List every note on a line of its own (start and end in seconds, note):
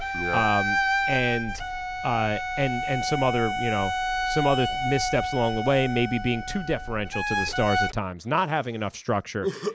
0.00 1.58 G5
1.59 7.11 F#5
7.11 7.50 G#5
7.52 7.92 F#5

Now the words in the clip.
Yeah. Um and uh and and some other, you know, some other missteps along the way, maybe being too deferential to the stars at times, not having enough structure.